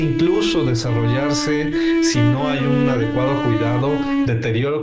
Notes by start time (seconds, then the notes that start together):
0.00 E4
0.86 D4
1.71 E4
2.14 D4
2.38 C4
2.57 B3
2.98 D4
3.84 C#4